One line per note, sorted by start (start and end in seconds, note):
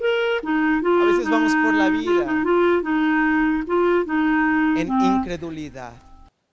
0.00 0.41 A#4
0.43 0.81 D#4
0.81 1.22 F4
1.22 2.03 D#4
2.03 2.24 F4
2.24 2.44 D#4
2.44 2.82 F4
2.82 3.63 D#4
3.66 4.05 F4
4.05 4.84 D#4
4.84 5.25 C4